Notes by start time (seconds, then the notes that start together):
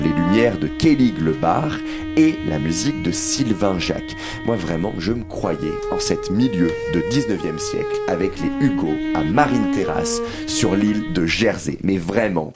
0.00 D4
0.50 D#4
5.42 G#4
6.39 A#4
7.37 G#4
8.36 C#4
8.85 D#4
9.34 C#4
9.82 A#3
10.33 D#4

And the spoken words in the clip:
les lumières de Kellig le bar et la musique de Sylvain Jacques. Moi vraiment, je me croyais en cet milieu de 19e siècle avec les Hugo à Marine Terrasse sur l'île de Jersey. Mais vraiment,